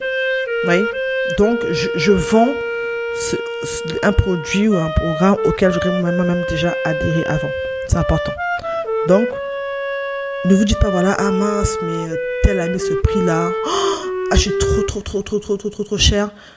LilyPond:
\new Staff \with { instrumentName = "clarinet" } { \time 4/4 \tempo 4 = 129 c''4 ais'4 c''4 ais'4~ | ais'1~ | ais'2 dis''4. a'8 | d''4 c''2.~ |
c''4 d''4 f''8 e''8 a'8 b'8 | cis''2. d''4 | a'2 b'4. g'8 | a'4. g'8 fis'4 g'4 | }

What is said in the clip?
Vous voyez? Donc, je, vends un produit ou un programme auquel j'aurais moi-même déjà adhéré avant. C'est important. Donc, ne vous dites pas, voilà, ah mince, mais euh, tel a mis ce prix-là. Oh, ah, je suis trop, trop, trop, trop, trop, trop, trop, trop cher.